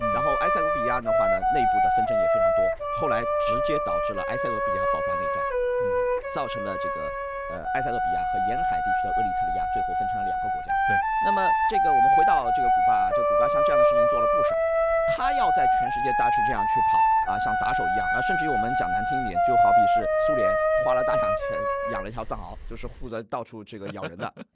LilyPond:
\new Staff \with { instrumentName = "flute" } { \time 4/4 \tempo 4 = 87 d''4. e''8 fis''4 e''4 | d''2 cis''2 | b'4 cis''2 fis''4~ | fis''2.~ fis''8 g''8 |
a''4 g''4 fis''4 d''4~ | d''4 e''4 fis''4 gis''4 | a''4 fis''2. | f''4 dis''2 cis''4 | }